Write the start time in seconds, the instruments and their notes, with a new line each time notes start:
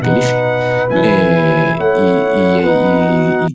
0.00 tuba B2, trombone D#4, horn B4, trumpet F#5
0.88 tuba E3, trombone E4, trumpet G#5
1.77 tuba A3, horn C#5, trumpet F#5
2.62 tuba B3, trombone D#4, horn B4
3.06 horn F#4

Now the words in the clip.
que elige. Eh, y,